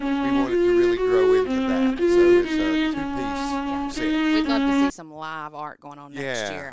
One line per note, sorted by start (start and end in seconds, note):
0.00 0.47 C#4
0.47 0.96 F4
0.97 1.45 F#4
1.45 1.94 C4
1.99 2.44 F4
2.44 2.92 D#4
2.93 3.91 C#4
3.96 4.44 D#4
4.44 4.90 C#4